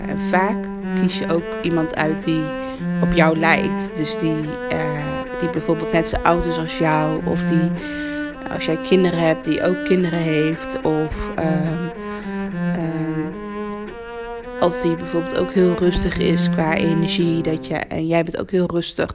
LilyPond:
\new Staff \with { instrumentName = "cello" } { \time 4/4 \tempo 4 = 108 g4. fis8 g8 a8 b8 g8 | c'4 f4 g4 a4 | b4 c'8 b8 a4 b4 | c'4 f4 d'4 c'4~ |
c'4 d'4 dis'8 d'8 c'8 ais8 | gis8 f8 ais8 gis8 g8 f8 dis4 | gis4 ais4 b4 c'4 | a8 g8 f4 g4 c4 | }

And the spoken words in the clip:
En vaak kies je ook iemand uit die op jou lijkt. Dus die, uh, die bijvoorbeeld net zo oud is als jou of die als jij kinderen hebt, die ook kinderen heeft of um, um, als die bijvoorbeeld ook heel rustig is qua energie, dat je, en jij bent ook heel rustig,